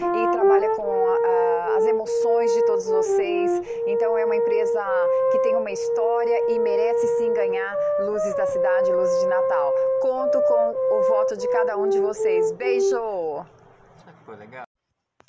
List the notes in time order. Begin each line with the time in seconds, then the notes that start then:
0.00 F4
0.39 G4
0.59 A4
0.82 A#4
1.63 A4
2.04 A#4
2.85 A4
3.05 G4
3.23 F4
3.66 A#4
4.85 C5
5.68 A#4
7.71 D5
8.12 D#5
8.31 C#5
8.50 C5
10.16 D5
10.73 C5
11.37 B4
11.72 G4
12.16 A4
12.61 G4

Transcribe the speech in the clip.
e trabalha com as emoções de todos vocês. Então é uma empresa que tem uma história e merece sim ganhar Luzes da Cidade, Luzes de Natal. Conto com o voto de cada um de vocês. Beijo! Foi legal.